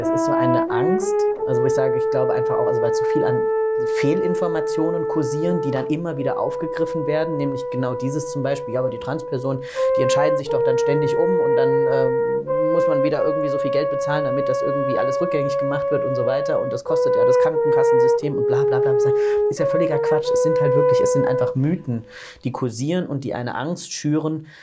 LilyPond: \new Staff \with { instrumentName = "horn" } { \time 4/4 \tempo 4 = 89 e'4 fis'8 gis'8 a'2~ | a'1~ | a'4 b'2.~ | b'2~ b'8 c''4 ais'8~ |
ais'2~ ais'8 c''4 cis''8~ | cis''1~ | cis''4 b'4 ais'4 gis'4~ | gis'4 cis''8 ais'8 b'2 | }